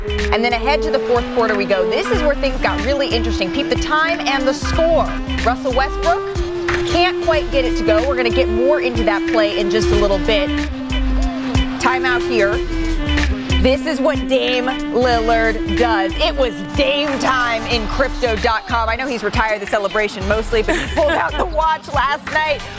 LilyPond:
\new Staff \with { instrumentName = "viola" } { \time 4/4 \tempo 4 = 104 gis4 a4 b4 a8 b8 | c'8 d'8 e'2 d'4 | c'2 g'4 f'4~ | f'4 e'4 f'4. e'8~ |
e'8 f'4 d'4 c'4.~ | c'8 f'4. e'8 d'8 c'4~ | c'4 d'4 dis'4 e'4 | d'1 | }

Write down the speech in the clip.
And then ahead to the fourth quarter we go. This is where things got really interesting. Peep the time and the score. Russell Westbrook can't quite get it to go. We're going to get more into that play in just a little bit. Timeout here. This is what Dame Lillard does. It was Dame time in crypto.com. I know he's retired the celebration mostly, but he pulled out the watch last night.